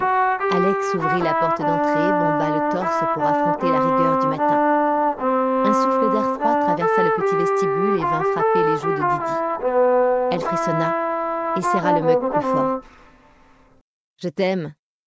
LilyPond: \new Staff \with { instrumentName = "trombone" } { \time 4/4 \tempo 4 = 150 fis'4 g'4. fis'8 e'4 | d'2. e'4 | d'4 c'2 d'4~ | d'4 c'2. |
d'4 a'4 g'2 | f'8 g'8 a'4 g'8 f'8 e'4 | b2 e'2~ | e'4 f'8 d'8 b8 c'16 d'16 c'4 | }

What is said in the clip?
Alex ouvrit la porte d'entrée, bomba le torse pour affronter la rigueur du matin. Un souffle d'air froid traversa le petit vestibule et vint frapper les joues de Didi. Elle frissonna et serra le mug plus fort. Je t'aime,